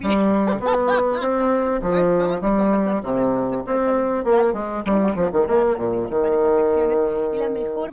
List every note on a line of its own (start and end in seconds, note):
0.02 0.59 G3
0.59 1.20 B3
1.20 1.81 C4
1.82 2.41 F3
2.41 3.01 G3
3.02 3.63 C3
3.66 4.24 C4
4.24 4.53 A#3
4.53 4.83 G#3
4.85 5.15 G3
5.15 5.30 F3
5.32 5.47 D#3
5.47 5.77 A#3
5.77 6.07 A#2
6.09 7.89 D#3